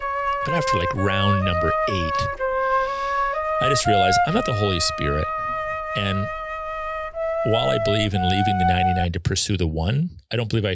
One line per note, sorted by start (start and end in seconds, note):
0.00 0.47 C#5
0.47 0.94 C5
0.96 1.41 C#5
1.41 1.88 D#5
1.88 2.35 C#5
2.38 2.86 C5
2.86 3.33 C#5
3.33 3.81 D#5
3.84 4.26 F5
4.26 7.12 D#5
7.13 8.08 E5
8.12 9.05 F#5